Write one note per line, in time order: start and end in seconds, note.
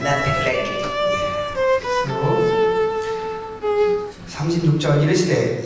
0.00 0.52 E5
0.52 1.55 D5
1.55 1.81 C5
1.82 2.08 B4
2.08 3.60 A4
3.60 4.11 G#4